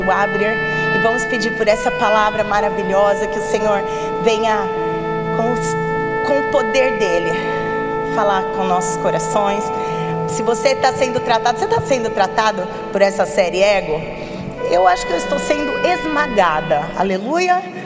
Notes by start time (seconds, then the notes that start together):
0.00 A4
1.68 B4
2.56 A4
14.56 B4